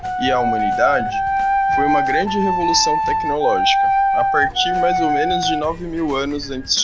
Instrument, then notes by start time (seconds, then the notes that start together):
flute
0.00 F#5
1.11 G5
2.24 A5
3.38 G5
4.53 F#5